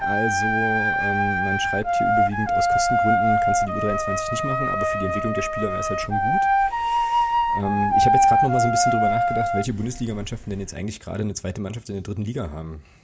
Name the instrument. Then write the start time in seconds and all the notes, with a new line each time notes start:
flute
0.00 G5
1.83 F5
2.31 G#5
2.45 F5
3.66 D#5
6.09 G5
6.70 A#5
7.62 G#5
7.90 G5
8.48 F5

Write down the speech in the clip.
Also ähm, man schreibt hier überwiegend aus Kostengründen kannst du die U23 nicht machen, aber für die Entwicklung der Spieler wäre es halt schon gut. Ähm, ich habe jetzt gerade noch mal so ein bisschen drüber nachgedacht, welche Bundesligamannschaften denn jetzt eigentlich gerade eine zweite Mannschaft in der dritten Liga haben.